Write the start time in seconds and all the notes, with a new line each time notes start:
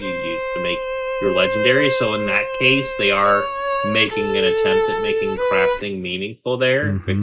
0.00 C5
3.23 C#5
4.09 A4
5.36 B4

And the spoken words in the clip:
you use to make your legendary. So in that case they are making an attempt at making crafting meaningful there mm-hmm.